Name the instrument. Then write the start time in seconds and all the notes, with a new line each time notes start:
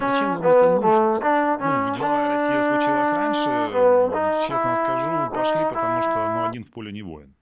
trombone
0.00 C#4
0.42 B3
0.81 A3
1.22 D4
1.59 C#4
2.01 D4
3.71 B3
4.13 D#4
4.50 E4
5.34 D#4
5.74 E4